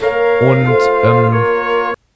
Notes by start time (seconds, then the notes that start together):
0.00 A#3 A#4 C#5 F5
0.65 A3 F4 C5
1.30 A#3 A#4 C#5